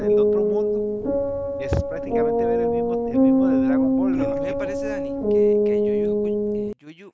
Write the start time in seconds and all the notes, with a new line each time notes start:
0.00 G#3
1.04 C#4
2.10 A#3
3.13 C4
4.18 C#4
5.21 G#3